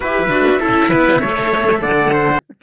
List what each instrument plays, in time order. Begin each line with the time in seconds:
0.00 cello E4, viola G4, trumpet B4, flute E5
0.28 cello D4, viola F#4
0.60 cello C#4, viola E4, trumpet A4
0.89 cello B3, trumpet B4
1.20 cello A3, viola A4, trumpet C#5
1.80 cello D3, trumpet D5, flute F#5
2.12 trumpet C5